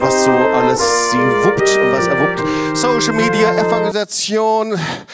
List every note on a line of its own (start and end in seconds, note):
0.00 0.78 C4
0.00 0.74 D#4
0.00 0.39 G4
0.00 0.76 C5
0.40 0.78 A4
0.78 1.16 A#3
0.78 1.56 F4
0.78 3.14 A#4
0.78 1.58 D5
1.16 1.55 G#3
1.56 1.97 G3
1.56 3.14 G4
1.56 1.96 D#5
1.96 2.38 F3
1.96 2.36 D5
2.37 3.17 D#3
2.37 3.92 C5
3.15 3.92 F3
3.15 3.55 F4
3.15 3.92 A4
3.55 3.92 D#4